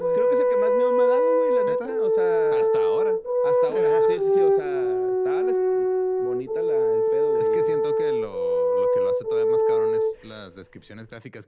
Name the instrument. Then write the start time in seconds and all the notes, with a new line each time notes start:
horn
0.00 B4
1.85 A4
3.24 B4
3.70 A4
4.17 G4
4.60 F#4
6.46 A4
8.32 B4
9.23 A4